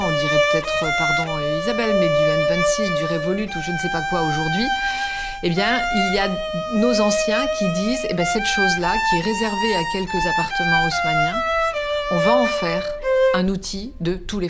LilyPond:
\new Staff \with { instrumentName = "violin" } { \time 4/4 \tempo 4 = 143 d''4. dis''8 f''4 d''4~ | d''1~ | d''16 g''2.~ g''8.~ | g''4~ g''16 f''4. dis''4~ dis''16~ |
dis''2.~ dis''8 f''8 | g''4 a''4 ais''2 | a''4 g''4 f''4 e''4 | d''2. c''4 | }